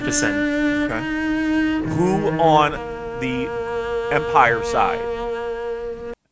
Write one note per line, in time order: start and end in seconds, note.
0.00 0.90 D4
0.90 1.81 D#4
1.85 2.73 D#3
2.73 6.14 A#3